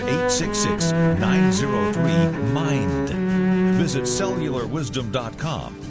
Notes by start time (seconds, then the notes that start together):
0.00 B3
0.43 G#3
0.78 E3
1.17 F#3
1.56 G#3
1.94 E3
2.36 C#3
3.10 F#3
3.88 B2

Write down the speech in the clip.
866 903 MIND. Visit cellularwisdom.com.